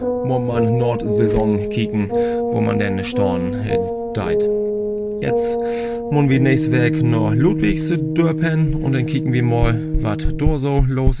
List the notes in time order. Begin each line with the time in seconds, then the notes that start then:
0.00 B3
0.53 A#3
1.04 G#3
2.09 A#3
3.12 B3
3.68 A#3
4.22 G#3
5.25 A#3
6.32 D#3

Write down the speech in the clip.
muss man Nordsaison kicken, wo man denn Storn äh, deit. Jetzt mun wir nächste Weg nach Ludwigsdörpen und dann kicken wir mal, was da so los